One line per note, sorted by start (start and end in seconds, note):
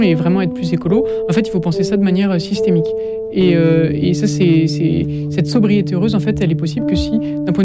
0.00 0.85 B3
0.88 1.71 A3
1.71 2.54 G3
2.54 3.38 A3
3.39 6.77 D3
6.78 7.60 D4